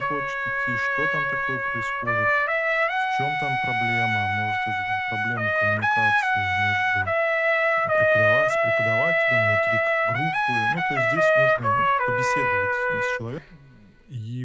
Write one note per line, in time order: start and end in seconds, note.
0.00 2.06 C#5
2.06 2.47 D5
2.47 2.89 E5
2.89 5.36 F#5
5.36 5.78 D#5
5.81 6.22 G#5
6.22 7.05 F#5
7.06 7.88 E5
7.88 8.49 D#5
8.49 10.15 E5
10.15 10.33 F#5
10.33 10.74 G#5
10.76 10.96 F#5
10.96 11.16 E5
11.16 11.57 D#5
11.63 11.99 C#5
11.99 13.23 B4